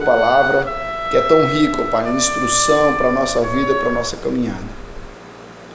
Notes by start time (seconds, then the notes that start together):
0.00 F#5
0.65 E5
2.04 D5
3.41 C#5